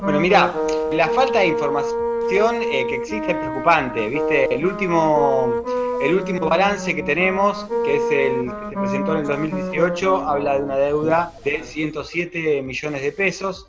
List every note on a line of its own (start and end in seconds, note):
0.00 0.26 G3
0.27 0.52 F3
0.52 1.03 D#3
1.03 3.07 A#3
3.07 4.10 D#4
4.12 4.60 D#3
4.60 5.11 G#3
5.13 5.63 A#3
5.63 6.14 B3
6.14 7.16 F#3
7.17 7.68 G#3
7.68 8.45 A#3
8.45 8.71 G#3
8.74 9.21 G3
9.21 9.47 G#3
9.50 9.74 F#3
9.74 10.00 F3
10.00 10.25 C#3
10.26 10.78 G#2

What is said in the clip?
Bueno, mira, la falta de información eh, que existe es preocupante. ¿Viste? El último el último balance que tenemos, que es el que se presentó en el 2018, habla de una deuda de 107 millones de pesos.